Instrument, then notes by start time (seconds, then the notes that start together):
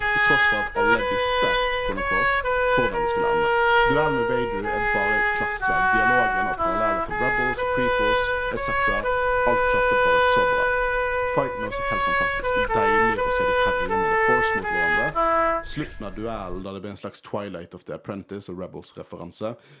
oboe
0.00 G#4
0.75 A#4
0.97 B4
1.96 C#5
2.43 B4
2.93 A#4
4.63 G#4
5.60 F#4
6.57 E4
7.09 G#4
7.57 B4
8.55 C#5
9.03 B4
11.70 C#5
12.42 B4
12.69 A4
13.16 B4
13.88 A4
14.62 G#4
15.14 E4